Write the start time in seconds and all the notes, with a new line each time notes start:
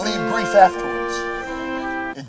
0.00 A3 F4 C5 F5
0.71 A#3 D5 G5
1.43 C4 E4 C5
1.81 G4